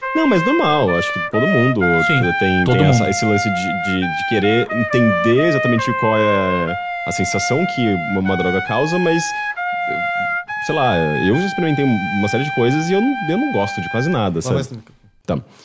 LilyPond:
\new Staff \with { instrumentName = "trumpet" } { \time 4/4 \tempo 4 = 135 c''2 d''4 dis''4 | f''4 g''4 f''2~ | f''4 g''4 f''8 dis''8 d''4 | dis''4 c''2 f''4~ |
f''2~ f''8 fis''4 gis''8~ | gis''4. f''2 gis''8~ | gis''4. g''2~ g''8~ | g''1 | }